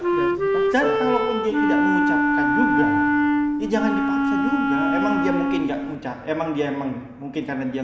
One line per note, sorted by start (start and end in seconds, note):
0.00 0.37 F4
0.37 0.74 G4
0.80 1.49 A4
1.49 3.71 D4
3.72 5.94 C#4